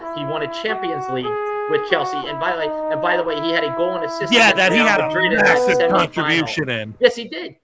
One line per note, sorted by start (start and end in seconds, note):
0.00 0.67 E4
0.67 1.19 F#4
1.23 1.89 G#4
1.89 2.24 F#4
2.25 2.59 E4
2.59 3.26 D#4
3.26 4.64 E4
4.66 5.35 D#4
5.35 6.04 B3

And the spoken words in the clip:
He won a Champions League with Chelsea. And by the way, and by the way, he had a goal and assist. Yeah, that he had a Madrid that massive contribution in. Yes, he did.